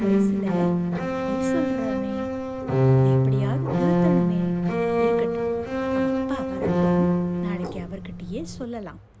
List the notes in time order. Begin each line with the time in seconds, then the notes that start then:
0.00 G3
0.47 F3
0.98 C4
2.69 C3
3.72 F3
4.69 A#3
5.65 C4
6.66 F3